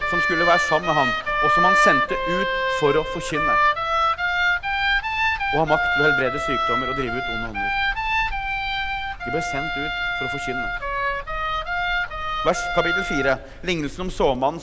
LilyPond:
\new Staff \with { instrumentName = "oboe" } { \time 4/4 \tempo 4 = 144 d''2 dis''4 d''4~ | d''4 c''2. | d''4 e''4 f''4 g''4 | a''4 g''8 f''4. e''4~ |
e''4 f''4 g''4 a''4 | g''2 f''2~ | f''2 cis''4 dis''4 | f''4 dis''4 f''2 | }